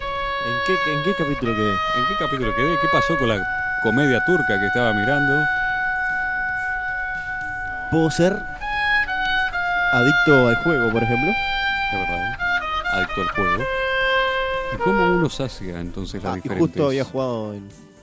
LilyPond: \new Staff \with { instrumentName = "oboe" } { \time 4/4 \tempo 4 = 126 cis''2. dis''4~ | dis''4 cis''2 fis''4~ | fis''1~ | fis''1~ |
fis''2 gis''4 fis''4 | f''2. g''4~ | g''2 f''8 dis''8 f''8 dis''8 | d''8 c''2~ c''8 ais'4 | }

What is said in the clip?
¿En qué, ¿En qué capítulo quedé? ¿En qué capítulo quedé? ¿Qué pasó con la comedia turca que estaba mirando? ¿Puedo ser adicto al juego, por ejemplo? Es verdad. Adicto al juego. ¿Y cómo uno sacia entonces las Ah, y justo había jugado en